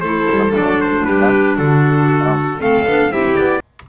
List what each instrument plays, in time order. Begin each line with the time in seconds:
0.00 double bass A3, clarinet E4, violin A4, trumpet C5
0.30 double bass G3
0.51 clarinet D4, trumpet D5
0.58 double bass F#3
0.80 trumpet C5
1.04 double bass G3, violin G4, trumpet B4
1.57 double bass D3, violin F#4, trumpet A4
2.59 double bass A3, clarinet C4, violin A4, trumpet F5
2.86 double bass B3, clarinet D4
3.09 double bass C4, clarinet E4, violin G4, trumpet E5
3.35 double bass B3, trumpet D5